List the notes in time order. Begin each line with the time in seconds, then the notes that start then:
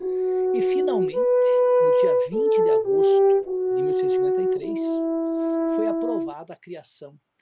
0.00 F#4
1.12 B4
2.31 A4
2.84 G4
3.46 F#4
4.62 E4